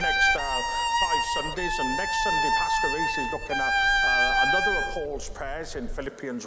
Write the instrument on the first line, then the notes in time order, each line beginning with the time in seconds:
violin
0.00 G5
0.38 A#5
1.56 A5
3.49 G5